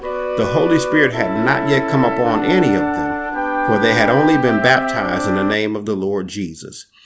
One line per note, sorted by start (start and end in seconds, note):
0.00 1.11 B3
0.00 1.11 F#4
0.00 1.13 B4
0.00 1.11 D5
1.11 2.22 C#4
1.11 2.22 E4
1.11 3.32 A4
1.11 2.22 E5
2.22 3.32 D4
2.22 4.43 D4
2.22 3.35 F#5
3.32 4.44 B3
3.32 5.54 G4
3.32 4.46 G5
4.43 4.98 C4
4.43 5.54 C4
4.43 5.01 E5
5.00 5.54 D4
5.00 5.54 D5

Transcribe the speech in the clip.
The Holy Spirit had not yet come upon any of them, for they had only been baptized in the name of the Lord Jesus.